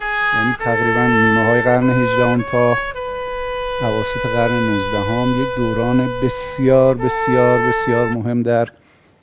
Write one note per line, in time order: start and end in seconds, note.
0.00 0.58 G#4
0.59 1.78 A4
1.80 2.38 B4
2.38 2.94 C#5
2.94 6.95 B4
6.98 8.16 A4